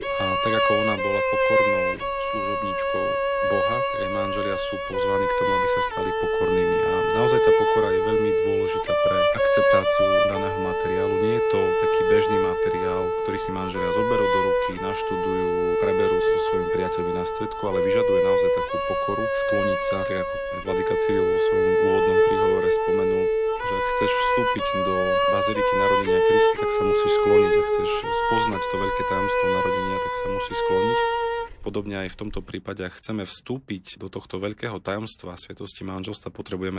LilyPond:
\new Staff \with { instrumentName = "violin" } { \time 4/4 \tempo 4 = 61 cis''4 c''4 cis''2~ | cis''4 b'4 a'2~ | a'4 d''8 cis''8 d''8 a'4.~ | a'2 b'4 a'4~ |
a'2 b'4 cis''4~ | cis''4 a'2. | b'4 cis''4 b'8 a'8 gis'4~ | gis'8 ais'8 b'2 ais'4 | }